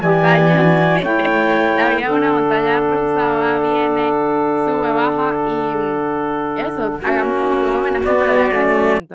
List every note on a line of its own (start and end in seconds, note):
0.00 1.00 E3
0.00 0.51 G4
0.00 0.99 D5
0.00 1.01 G#5
0.51 1.01 F#4
0.99 2.02 A3
0.99 2.02 E4
0.99 1.99 C#5
0.99 2.02 G5
2.02 7.00 D3
2.02 7.00 D4
2.02 7.01 A4
2.02 8.02 F#5
7.00 8.00 A#3
7.00 8.00 C#4
7.00 9.00 F#4
8.04 8.51 B3
8.04 9.00 D5
8.51 9.00 A3
8.51 9.00 C#4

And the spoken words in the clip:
montañas, la vida de una montaña rusa va, viene, sube, baja y mm, eso, hagamos como que un homenaje, pero de agradecimiento,